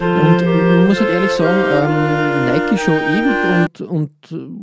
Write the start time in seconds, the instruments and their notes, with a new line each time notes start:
0.00 cello F3, clarinet F4 C5, horn A4
0.43 clarinet G4, horn A#4
0.91 cello F4, clarinet A4, horn C5
1.38 cello D#4, clarinet G4 F5
1.82 cello D4, clarinet F4, horn A#4
2.76 clarinet D#4 G5, cello D#4
3.24 cello D4, clarinet F4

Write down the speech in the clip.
Und man muss halt ehrlich sagen, ähm, Nike schon ewig und, und äh,